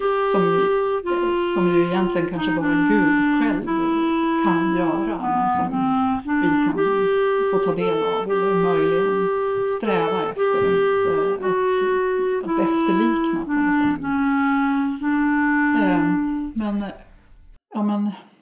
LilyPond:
\new Staff \with { instrumentName = "clarinet" } { \time 4/4 \tempo 4 = 116 g'2 f'2~ | f'8 dis'8 d'2 e'4~ | e'2 b4 c'4 | d'4 g'2 a'4 |
g'2. a'4 | g'2 fis'2 | e'2 d'4 cis'4~ | cis'4 d'2. | }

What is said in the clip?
Som, eh, som ju egentligen kanske bara Gud själv kan göra men som vi kan få ta del av eller möjligen sträva efter att, eh, att, att efterlikna på något sätt. Eh, Men, ja men,